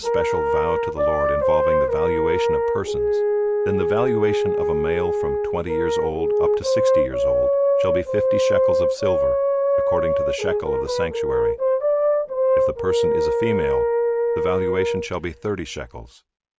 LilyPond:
\new Staff \with { instrumentName = "horn" } { \time 4/4 \tempo 4 = 127 ais'2 d''4 c''4 | ais'2 gis'2~ | gis'1 | ais'4 gis'4 c''4 cis''4~ |
cis''4 c''2 cis''4~ | cis''2 gis'8 ais'8 b'8 ais'8~ | ais'8 c''8 d''4 c''4 ais'4~ | ais'1 | }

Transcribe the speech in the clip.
special vow to the Lord involving the valuation of persons, then the valuation of a male from twenty years old up to sixty years old shall be fifty shekels of silver, according to the shekel of the sanctuary. If the person is a female, the valuation shall be thirty shekels.